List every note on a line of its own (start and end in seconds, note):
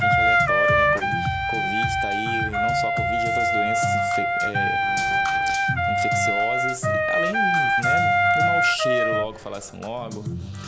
0.00 0.47 F5
0.47 0.97 D5
1.00 2.51 G5
2.52 4.53 F5
4.53 5.76 G5
5.76 6.77 F5
6.82 7.32 D#5
7.33 7.82 G5
7.82 8.78 F5
8.78 9.28 D#5